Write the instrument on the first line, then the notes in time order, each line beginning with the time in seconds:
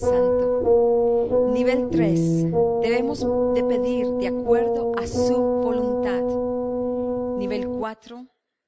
tuba
0.02 B3
0.63 A#3
1.29 B3
1.90 E3
2.52 A#3
3.20 B3
4.45 A#3
5.14 B3